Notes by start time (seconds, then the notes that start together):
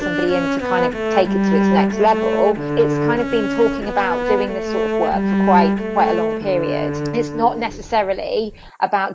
0.00 D4
0.28 C#4
0.60 B3
0.93 A3
1.26 G3
1.91 A3
2.56 D3
3.16 C#4
3.84 B3
4.47 A3
5.13 G3
5.78 A3
6.40 D3